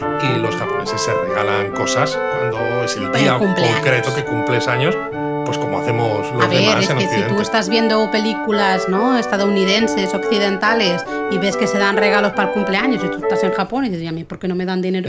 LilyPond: <<
  \new Staff \with { instrumentName = "trumpet" } { \time 4/4 \tempo 4 = 141 a'4 d''4 c''4 d''4 | e''4 fis''4 g''4 e''4 | a''4 g''4 fis''4 e''4 | fis''1 |
a''4. g''8 fis''2 | e''4 d''4 e''4 fis''4~ | fis''4 g''4 fis''4 e''4 | fis''4 g''4 fis''4 e''4 | }
  \new Staff \with { instrumentName = "horn" } { \time 4/4 f'8 g'8 a'8 gis'8 a'8 c''4 b'8 | c''2 d''4 c''4 | a'1~ | a'1~ |
a'2.~ a'8 d''8 | cis''4 b'4 a'2~ | a'4 b'4 a'4 b'4 | c''4 b'4 a'8 b'8 cis''4 | }
  \new Staff \with { instrumentName = "trombone" } { \time 4/4 d'4. f'8 e'4 g'4~ | g'4 a'4 g'2 | e'2 d'4. cis'8 | d'1 |
e'8 d'8 e'4 d'2 | a'8 g'8 fis'4 e'4 d'4 | cis'4 d'8 e'8 fis'4 g'4 | a'4 d'8 e'8 fis'8 g'8 a'4 | }
  \new Staff \with { instrumentName = "tuba" } { \time 4/4 d8 e8 f8 g8 a4 g4 | c'4 b8 a8 b4 c'4 | cis'2 d'4 a4 | d2. d'4 |
cis'2 d'2 | a4 b4 cis'4 d'4 | a4 b8 cis'8 d'8 c'8 b4 | a4 b8 cis'8 d'4 a4 | }
>>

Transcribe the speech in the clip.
y los japoneses se regalan cosas cuando es el día concreto que cumples años, pues como hacemos los a ver, demás es en que si Occidente. tú estás viendo películas ¿no? estadounidenses, occidentales, y ves que se dan regalos para el cumpleaños, y tú estás en Japón y dices, "¿Y a mí por qué no me dan dinero?